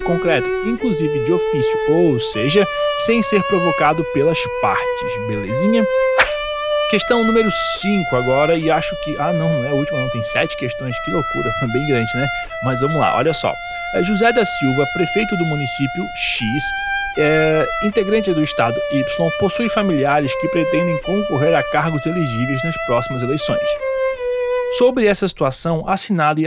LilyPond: \new Staff \with { instrumentName = "violin" } { \time 4/4 \tempo 4 = 77 fis'4 a'2 d''4 | cis''4 b'2 c''4 | d''4 e''4 f''4 d''4~ | d''2 e''4 f''4 |
e''4 f''2.~ | f''4 g''4 f''8 e''8 d''4~ | d''2 c''4 d''4 | e''2 d''8 c''8 b'4 | }